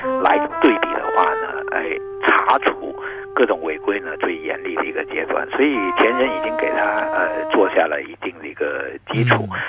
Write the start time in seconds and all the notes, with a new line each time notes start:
0.01 C4
0.24 D4
0.50 E4
1.01 A4
1.50 G4
5.73 F4
6.25 D#4